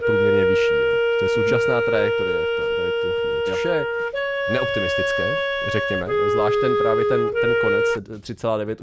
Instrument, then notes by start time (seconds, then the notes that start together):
clarinet
0.00 A#4
4.13 C#5
6.06 G#4
7.32 A#4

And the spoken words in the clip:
průměrně vyšší. Jo? To je současná trajektorie v tady v chvíli, což je neoptimistické, řekněme, jo? zvlášť ten právě ten, ten konec 3,9